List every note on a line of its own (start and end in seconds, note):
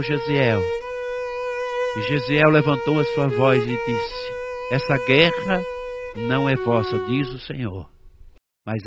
0.00 0.81 A#4
0.81 2.45 B4
2.45 3.28 A#4
3.28 3.67 G#4
3.67 4.08 A#4
4.09 6.14 B4
6.15 6.55 A#4
6.55 7.37 F#4